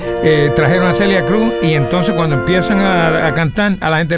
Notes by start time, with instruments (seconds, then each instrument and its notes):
0.00 cello A#2, trombone A#3, flute F4, clarinet D5
1.14 cello A#3
1.71 clarinet D#5
2.27 cello A3, trombone C4, clarinet F5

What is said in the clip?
eh, trajeron a Celia Cruz y entonces cuando empiezan a, a cantar a la gente